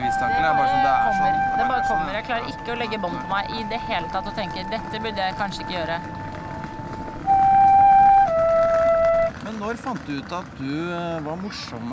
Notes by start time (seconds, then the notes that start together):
0.00 G5
2.04 A5
7.24 G5
8.26 E5